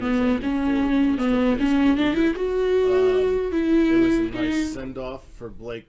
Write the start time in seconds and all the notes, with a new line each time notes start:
0.00 B3
0.42 C#4
1.18 B3
1.59 C#4
1.97 D4
2.14 E4
2.35 F#4
3.52 E4
4.34 D#4